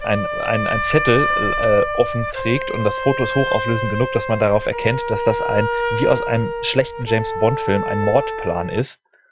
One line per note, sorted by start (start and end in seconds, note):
0.00 2.34 D5
2.34 4.69 C5
4.71 7.05 A#4
7.05 8.82 A4